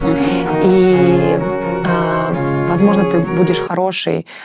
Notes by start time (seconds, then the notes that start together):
0.00 F#3 A#3 C#4 F#4
0.24 F3
0.46 D#3 D#4
0.72 F#4
0.91 C#3 C#4 G#4
1.15 F4
1.38 F#3 F#4 A#4
1.62 F3
1.84 D#3 D#4 C5
2.32 C#3 G#3 F4 C#5
2.77 F3 C#4 G#4
3.23 F#3 F#4 A#4
3.46 G#3